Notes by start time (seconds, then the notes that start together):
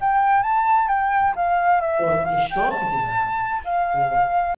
0.00 G5
0.42 A5
0.88 G5
1.35 F5
1.80 E5
2.24 F5
2.50 G5
2.70 A5
3.64 F5